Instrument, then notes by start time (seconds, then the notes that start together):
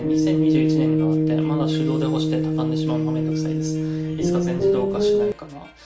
tuba
0.00 D#3
4.20 F3
4.59 G3
4.94 G#3